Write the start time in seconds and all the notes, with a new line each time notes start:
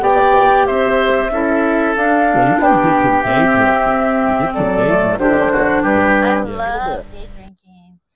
0.00 B3 G4 D5 G5
0.65 C4 C5 E5
1.30 C#4 E4 A4
1.95 D4 F5
2.59 B3 G4 G5
3.23 C4 E5
4.53 F#3 A4 D5
4.85 A3
5.18 D3 D4 G4 C5
5.51 F#4
5.82 G3 G4 B4